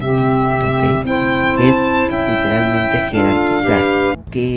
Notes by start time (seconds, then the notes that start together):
0.00 C3 C4 G4 E5
1.04 C4 E4 C5 G5
1.57 A5
2.08 C#4 E5 G5
3.10 D4 F4 A4 F5
3.61 G4 B4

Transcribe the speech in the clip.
¿Ok? Es literalmente jerarquizar qué